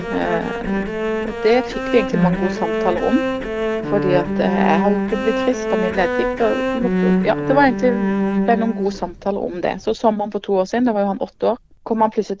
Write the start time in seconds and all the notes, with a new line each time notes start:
0.00 A#3
0.23 A3
0.42 A#3
0.65 G3
0.86 A3
1.28 A#3
1.72 C4
2.12 F3
2.35 G3
2.55 A3
2.98 C4
3.43 A3
3.83 D3
4.25 G3
5.11 C4
5.51 A3
5.94 B3
6.39 C4
6.81 F#3
7.24 D3
7.66 G3